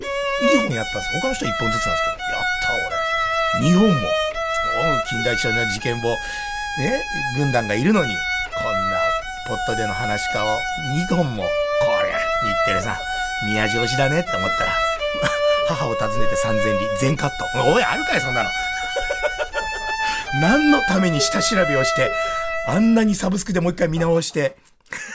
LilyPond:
\new Staff \with { instrumentName = "violin" } { \time 4/4 \tempo 4 = 83 cis''4 fis''4 e''4 fis''4 | e''4 dis''4 e''4 fis''4 | gis''2. fis''8. e''16~ | e''8. fis''2. d''16~ |
d''8. e''4 fis''2 e''16~ | e''8. d''4 cis''2 fis''16~ | fis''2. a''4 | g''4 e''2. | }